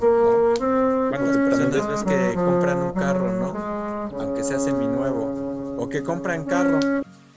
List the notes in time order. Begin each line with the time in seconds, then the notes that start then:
0.00 A#3
0.58 C4
1.13 C#4
1.76 G#3
2.04 F#3
2.33 F3
2.94 F#3
3.52 G#3
4.10 C#3
6.45 C#4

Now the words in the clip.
¿No? ¿Cuántas personas ves que compran un carro, no? Aunque sea seminuevo. O que compran carro,